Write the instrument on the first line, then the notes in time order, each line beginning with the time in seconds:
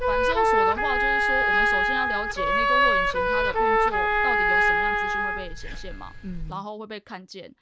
oboe
0.00 B4
0.34 A4
0.76 G#4
2.36 C#5
3.13 B4
3.53 A4
3.91 G#4